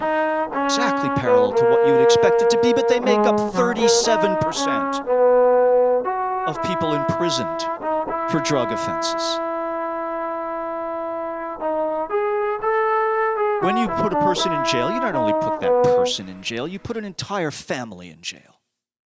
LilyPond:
\new Staff \with { instrumentName = "trombone" } { \time 4/4 \tempo 4 = 119 dis'4 cis'4. b8 ais4~ | ais2 gis4 fis8 ais8 | dis'4 cis'4 b2 | fis'4 e'2~ e'8 dis'8 |
e'1~ | e'2. dis'4 | gis'4 a'4. gis'8 fis'8 e'8 | d'8 e'4. dis'4 b4 | }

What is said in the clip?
Exactly parallel to what you would expect it to be, but they make up 37% of people imprisoned for drug offenses. When you put a person in jail, you not only put that person in jail, you put an entire family in jail.